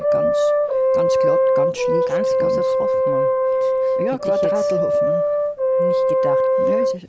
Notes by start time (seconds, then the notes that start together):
0.00 D5
0.68 C5
1.75 B4
2.09 C5
4.19 D5
5.57 C5